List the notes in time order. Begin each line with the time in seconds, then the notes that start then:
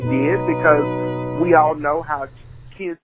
0.00 B2 F#3 D#4 B4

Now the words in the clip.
did because we all know how kids